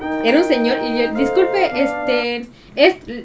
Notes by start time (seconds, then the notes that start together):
0.00 D#4 A#4 G5
1.13 A3 C5 F5
1.70 B3 D4 D5